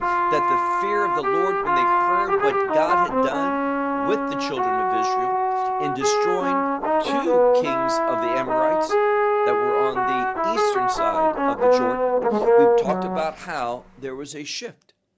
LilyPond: \new Staff \with { instrumentName = "trombone" } { \time 4/4 \tempo 4 = 145 f'2. g'4 | f'4. g'16 gis'16 g'8 dis'8 f'8 c'8 | cis'2. fis'4~ | fis'2~ fis'8 gis'4 cis'8~ |
cis'8 dis'8 cis'8 b4 e'4.~ | e'8 dis'4 gis'2~ gis'8 | fis'4 e'8 gis'8 fis'8 e'8 dis'8 cis'8 | b4. ais16 gis16 ais4 fis4 | }